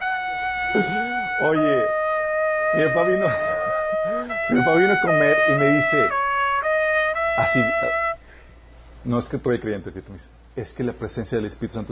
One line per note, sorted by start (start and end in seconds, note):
0.00 1.54 F#5
1.54 4.28 D#5
4.28 4.54 E5
4.54 5.07 F#5
5.07 5.58 D#5
5.58 6.10 E5
6.10 6.62 C#5
6.62 7.14 D#5
7.14 8.19 E5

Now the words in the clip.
oye, mi papá vino, mi papá vino a comer y me dice, así, ah, no es que tú eres creyente, me dice, es que la presencia del Espíritu Santo